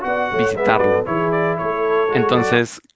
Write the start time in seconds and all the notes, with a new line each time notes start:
0.00 B3 F#4 D5 F#5
0.31 A3 C#5
0.54 G#3 B3 B4 E5
0.76 F#3 A4 D5
1.05 E3 E4 G#4 C#5
1.31 D5
1.57 A3 A4 C#5
2.09 G#3 F#4
2.34 F#3 D5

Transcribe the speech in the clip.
visitarlo. Entonces,